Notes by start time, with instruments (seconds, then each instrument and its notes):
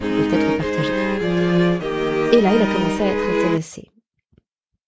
0.00 cello G#2, viola C4, violin D#4 G#4
0.30 viola C#4, violin A#4
0.58 cello G#3, viola D#4, violin G#4 C5
0.91 cello G3
1.19 cello F3, viola F4, violin D5
1.79 cello D#3, viola A#3, violin G4 D#5
2.36 cello G3, viola D#4, violin A#4
2.98 cello G#3, violin G#4 B4
3.31 viola E4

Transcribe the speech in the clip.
coup peuvent être partagés. Et là, il a commencé à être intéressé.